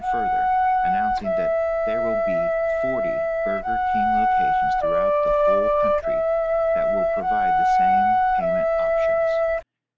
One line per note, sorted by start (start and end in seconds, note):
0.00 1.20 F#5
1.23 3.62 E5
3.62 4.81 F#5
4.81 6.01 D5
6.02 7.21 E5
7.21 8.41 F#5
8.41 9.61 E5